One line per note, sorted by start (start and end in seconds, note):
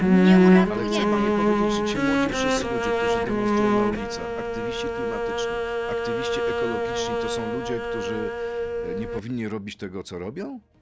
0.00 0.64 F#3
0.64 1.95 G#3
1.95 2.28 C#4
2.32 2.61 C4
2.61 3.27 A#3
3.27 3.93 G#3
3.95 9.19 A#3